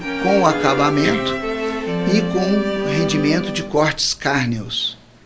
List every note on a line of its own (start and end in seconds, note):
0.00 0.44 A#3
0.00 0.45 C#4
0.00 0.48 A#4
0.00 0.47 G5
0.44 0.91 B3
0.44 0.91 D4
0.44 0.70 G#4
0.44 0.92 F5
0.70 1.39 G4
0.92 2.79 C4
0.92 1.41 C4
0.92 1.85 E5
1.40 1.86 A3
1.40 2.33 A4
1.86 2.33 F3
1.86 3.72 D5
2.33 3.74 G3
2.33 3.72 G4
2.79 3.72 B3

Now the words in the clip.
com o acabamento e com o rendimento de cortes cárneos,